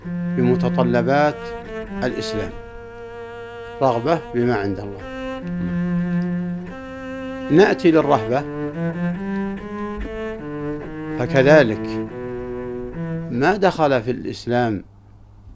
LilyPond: \new Staff \with { instrumentName = "cello" } { \time 4/4 \tempo 4 = 144 f2. ais4 | a8 g8 a4 ais2~ | ais1 | c'4 f2. |
c'2. a4 | d4 e8 f8 g4 gis4 | a4 d4 dis4 e4 | a,4 b,2 e4 | }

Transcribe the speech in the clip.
بمتطلبات الإسلام. رغبة بما عند الله. نعم. نأتي للرهبة. فكذلك ما دخل في الإسلام